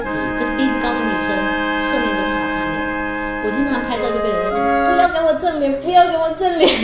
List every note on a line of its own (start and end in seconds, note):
0.00 4.50 G#3
0.00 3.93 D#4
0.00 4.52 C5
0.00 3.93 G#5
3.93 5.05 G#4
3.93 4.50 D#5
4.50 5.06 C#4
4.50 5.07 C#5
4.50 5.06 F5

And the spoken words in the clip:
嗯，可是鼻子高的女生，侧面都是好看的呀。我经常拍照就被人家说不要给我正脸，不要给我正脸。